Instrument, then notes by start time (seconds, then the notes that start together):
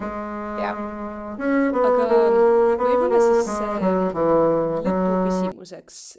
bassoon
0.00 G#3
1.38 C#4
1.72 B3
2.08 A#3
2.77 B3
3.08 A#3
3.45 G#3
3.80 F#3
4.13 E3
4.84 F#3